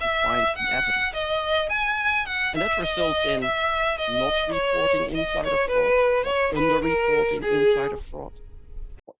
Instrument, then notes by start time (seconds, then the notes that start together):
violin
0.00 E5
0.55 F#5
1.13 D#5
1.69 G#5
2.26 F#5
2.55 E5
2.82 D#5
3.41 E5
3.97 D#5
4.51 C#5
5.14 D#5
5.44 C#5
5.68 B4
6.24 C#5
6.55 B4
6.82 A#4
7.42 G#4